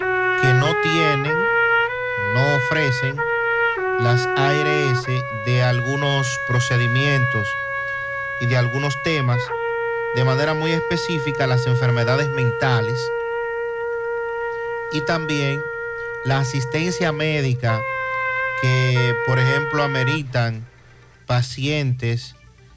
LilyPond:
\new Staff \with { instrumentName = "trumpet" } { \time 4/4 \tempo 4 = 95 fis'4 gis'4 ais'4 b'4~ | b'4 ais'4 fis'2 | cis''1~ | cis''2~ cis''8. b'16 ais'4~ |
ais'1~ | ais'1~ | ais'1 | c''2 ais'2 | }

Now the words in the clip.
que no tienen, no ofrecen las ARS de algunos procedimientos y de algunos temas, de manera muy específica las enfermedades mentales y también la asistencia médica que, por ejemplo, ameritan pacientes